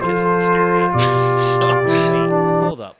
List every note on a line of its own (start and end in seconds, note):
0.00 0.92 F3
0.00 1.83 F4
0.00 0.91 A4
0.00 0.91 C5
0.92 1.84 B2
0.92 2.71 G4
0.92 2.71 D5
1.84 2.71 E3
1.84 2.28 E4
2.28 2.71 D4